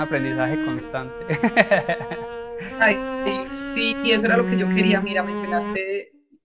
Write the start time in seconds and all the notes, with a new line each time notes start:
0.00 D#4
0.79 A#3
2.70 C4
3.46 C#4
4.24 F#3
5.00 G#3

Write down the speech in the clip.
aprendizaje constante. Ay, sí, eso era lo que yo quería. Mira, mencionaste